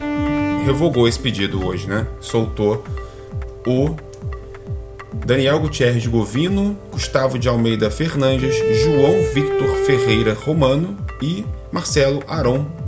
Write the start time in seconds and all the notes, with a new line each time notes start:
0.00 D4
0.98 G4
8.41 A4
9.34 G4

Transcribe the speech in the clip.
revogou esse pedido hoje, né? Soltou o Daniel Gutierrez Govino, Gustavo de Almeida Fernandes, João Victor Ferreira Romano e Marcelo Aron,